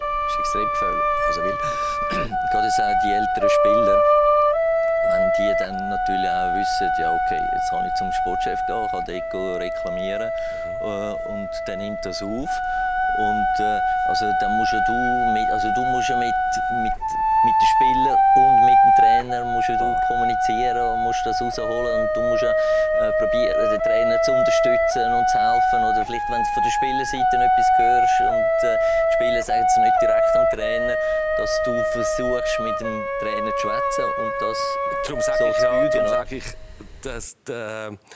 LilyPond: \new Staff \with { instrumentName = "flute" } { \time 4/4 \tempo 4 = 53 d''2 fis''4 d''4 | e''4 fis''2. | e''2. fis''4~ | fis''2. a''4 |
g''4 fis''2 dis''4~ | dis''4 e''4 fis''4 gis''4 | fis''4 e''4 fis''8 e''8 dis''4~ | dis''4 cis''2 dis''4 | }